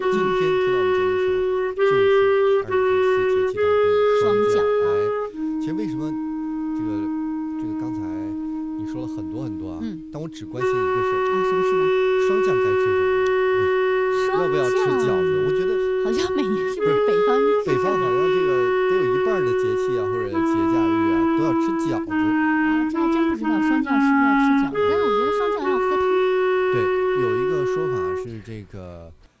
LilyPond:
\new Staff \with { instrumentName = "clarinet" } { \time 4/4 \tempo 4 = 68 fis'2 g'4 fis'4 | gis'2 dis'2~ | dis'1 | fis'1~ |
fis'2. gis'4 | fis'2. e'4~ | e'4 dis'4 e'8 dis'8 cis'4 | gis'4 fis'2. | }